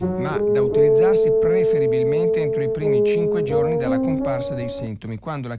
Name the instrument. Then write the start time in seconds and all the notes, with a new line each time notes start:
tuba
0.01 F#3
0.33 G#3
0.70 A3
2.79 G#3
3.49 A#3
3.84 C4
4.19 C#4